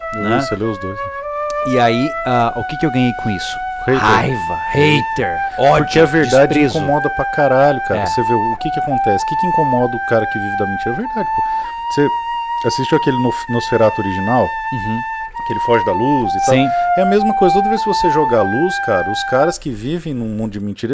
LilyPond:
\new Staff \with { instrumentName = "flute" } { \time 4/4 \tempo 4 = 98 e''4 cis''4 d''4 e''4 | fis''2. a''4~ | a''8 g''8 fis''2 g''4~ | g''4 a''4 fis''8 g''8 a''4 |
g''2 a''4 ais''4~ | ais''2 a''2~ | a''4 ais''4 a''8 g''8 f''4 | g''4 a''4 g''2 | }